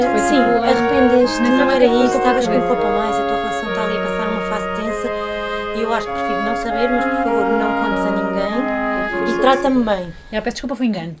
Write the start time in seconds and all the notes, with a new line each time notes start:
0.00 C#4 F4 G#4 F5
0.32 C4
0.58 A#3 A#4 C#5 F#5
1.19 G#3 D#4 C5 G#5
1.51 F4
1.80 D#3 F#4 A#4 F#5
2.10 C5
2.42 F3 G#4 C#5 F5
2.74 D#3
3.01 C#3
3.63 F#3 A#4 D#5
4.85 G#3 G#4 C5
6.04 C#3 C#5 F5
6.67 C#4 G#4
6.96 C4
7.26 A#3 A#4
7.59 G#3
7.87 F#3 D#5
8.49 G#3 C4 G#4
9.08 C#3 F4 C#5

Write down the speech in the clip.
eh, Foi sim, tipo. algum- arrependeste, não era é que isso, estavas com um copo a mais, a tua relação está ali a passar uma fase tensa e eu acho que prefiro não saber, mas por favor não contes a ninguém Eu e trata-me bem. Já, peço desculpa, foi engano.